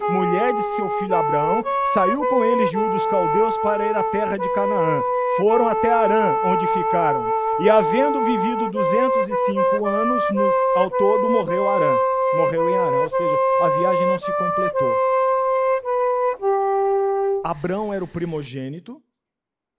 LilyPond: \new Staff \with { instrumentName = "saxophone" } { \time 4/4 \tempo 4 = 110 gis'2 a'4 cis''4 | b'4 a'2. | b'2 a'2~ | a'1 |
c''4 b'8 c''8 d''4 c''4 | b'4 c''2 b'4 | c''2 d''4 c''4~ | c''4 b'4 g'2 | }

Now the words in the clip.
mulher de seu filho Abraão, saiu com eles de Ur dos Caldeus para ir à terra de Canaã. Foram até Arã, onde ficaram. E havendo vivido 205 anos, no, ao todo morreu Arã. Morreu em Arã, ou seja, a viagem não se completou. Abrão era o primogênito,